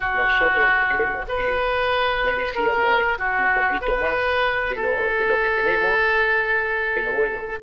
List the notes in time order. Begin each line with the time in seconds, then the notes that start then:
0.00 F#4
1.28 B4
2.54 A#4
3.18 F#4
3.81 B4
4.75 A4